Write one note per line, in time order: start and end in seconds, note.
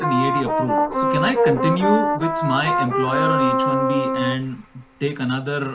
0.00 0.44 F4
0.47 0.67 D#4
0.67 0.89 D4
0.92 1.34 C4
1.34 1.55 A#3
1.57 1.79 C4
1.79 2.20 D4
2.20 2.63 E4
2.65 2.86 F4
2.90 3.08 G4
3.08 4.39 C4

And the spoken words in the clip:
an EAD approved. So can I continue with my employer on H1B and take another